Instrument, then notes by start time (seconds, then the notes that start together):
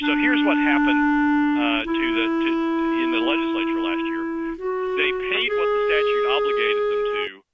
clarinet
0.00 D4
1.84 E4
4.57 F#4
5.46 G#4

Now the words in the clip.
So here's what happened uh, to the to, in the legislature last year. They paid what the statute obligated them to